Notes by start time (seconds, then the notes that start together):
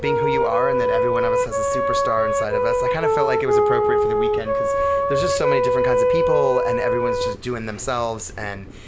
0.00 A#4
0.49 B4
1.48 C#5
2.48 B4
2.98 A4
3.43 G#4
4.43 C#5
5.40 B4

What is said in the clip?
being who you are, and that every one of us has a superstar inside of us. I kind of felt like it was appropriate for the weekend because there's just so many different kinds of people, and everyone's just doing themselves, and